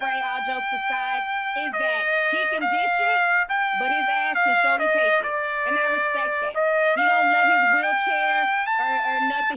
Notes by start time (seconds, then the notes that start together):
0.00 G5
1.72 D#5
2.60 F5
3.49 G5
4.34 F5
4.78 D#5
5.23 D5
6.54 D#5
6.96 F5
7.83 G5
8.66 A5